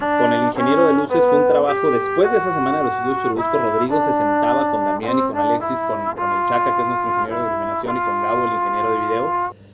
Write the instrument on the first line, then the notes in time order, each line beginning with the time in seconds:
trombone
0.00 D4
0.56 C#4
1.08 B3
1.67 G4
2.23 F#4
3.37 E4
3.89 D4
5.06 C4
5.33 D4
5.60 E4
6.16 F4
7.29 E4
7.87 F4